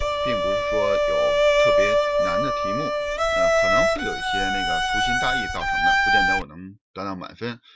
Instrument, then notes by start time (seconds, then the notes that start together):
violin
0.00 D5
3.17 E5
3.98 F#5
5.60 G5